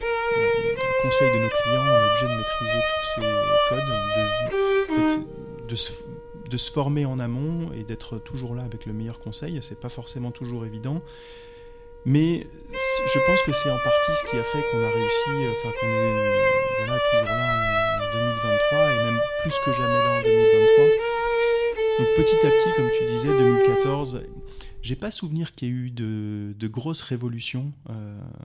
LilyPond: \new Staff \with { instrumentName = "violin" } { \time 4/4 \tempo 4 = 80 ais'4 c''4 d''4 dis''4~ | dis''16 d''8. dis''4 g'8 dis'8 ais'4~ | ais'1~ | ais'1~ |
ais'4 c''4 d''4 ais'4~ | ais'4 c''4. d''8 e''4 | d''2 cis''4 a'4 | ais'4 a'2 g'4 | }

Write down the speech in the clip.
euh, conseils de nos clients, on est obligé de maîtriser tous ces codes, de, en fait, de se former en amont et d'être toujours là avec le meilleur conseil. C'est pas forcément toujours évident. Mais je pense que c'est en partie ce qui a fait qu'on a réussi, enfin qu'on est voilà toujours là en 2023 et même plus que jamais là en 2023. Donc petit à petit, comme tu le disais, 2014, j'ai pas souvenir qu'il y ait eu de, grosses révolutions euh,